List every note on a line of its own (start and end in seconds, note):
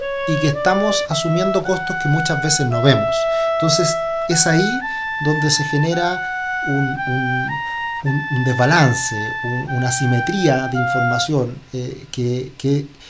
0.00 0.54 C#5
0.54 1.07 D5
1.08 1.62 E5
1.63 2.70 F#5
2.70 4.29 E5
4.29 4.80 F#5
4.80 5.88 A5
5.91 6.96 F#5
6.96 7.48 G5
7.48 8.02 A#5
8.05 9.65 A5
9.66 10.73 G5
10.73 11.27 F5